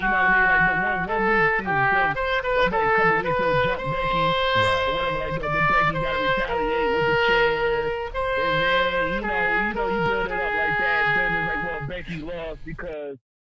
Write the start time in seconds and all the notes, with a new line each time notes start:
0.00 F#4
1.08 A4
1.64 G4
2.15 C5
2.43 B4
2.71 A4
3.24 B4
3.77 C5
5.42 D5
5.93 C5
6.48 A#4
8.14 C5
9.22 G#4
9.74 A#4
10.29 G#4